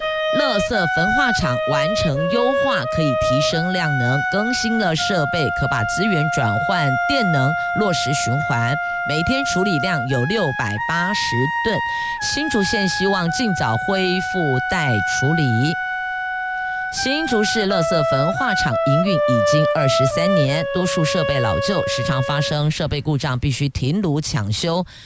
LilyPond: \new Staff \with { instrumentName = "clarinet" } { \time 4/4 \tempo 4 = 85 dis''4 fis''4 dis''4 cis''4 | dis''4 fis''2 f''4~ | f''1~ | f''2~ f''16 gis''4 ais''8.~ |
ais''4~ ais''16 gis''4. fis''4~ fis''16~ | fis''1 | g''8 fis''8 e''4 fis''8 e''8 d''4 | e''8 d''8 cis''2. | }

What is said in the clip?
垃圾焚化厂完成优化，可以提升量能，更新了设备，可把资源转换电能，落实循环。每天处理量有六百八十吨。新竹县希望尽早恢复待处理。新竹市垃圾焚化厂营运已经二十三年，多数设备老旧，时常发生设备故障，必须停炉抢修。